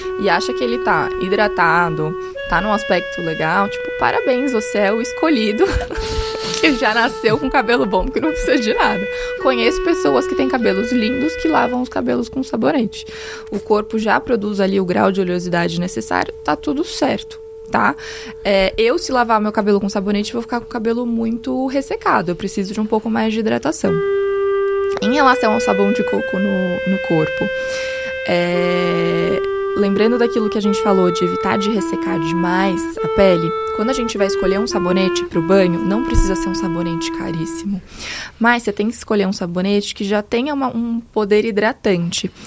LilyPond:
\new Staff \with { instrumentName = "clarinet" } { \time 4/4 \tempo 4 = 51 fis'2 cis''4 b'4~ | b'4 a'2 b'4 | fis'4 b'4 a'2~ | a'1~ |
a'1~ | a'16 g'4 b'4 c''4.~ c''16~ | c''16 g'4.~ g'16 a'4 e'4 | a'4 g'8 f'8 e'2 | }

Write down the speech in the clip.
e acha que ele tá hidratado, tá num aspecto legal, tipo, parabéns, você é o escolhido que já nasceu com cabelo bom, que não precisa de nada. Conheço pessoas que têm cabelos lindos que lavam os cabelos com sabonete. O corpo já produz ali o grau de oleosidade necessário, tá tudo certo tá? É, eu, se lavar meu cabelo com sabonete, vou ficar com o cabelo muito ressecado. Eu preciso de um pouco mais de hidratação. Em relação ao sabão de coco no, no corpo, é, lembrando daquilo que a gente falou de evitar de ressecar demais a pele, quando a gente vai escolher um sabonete para o banho, não precisa ser um sabonete caríssimo. Mas você tem que escolher um sabonete que já tenha uma, um poder hidratante,